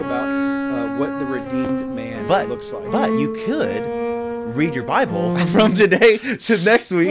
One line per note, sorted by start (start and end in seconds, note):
0.00 1.44 C#4
1.44 2.16 C4
2.16 2.88 G#3
2.88 3.62 A3
3.62 5.08 A#3
5.08 5.81 F3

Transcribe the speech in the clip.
about uh, what the redeemed man But looks like. But you could read your Bible from today to next week.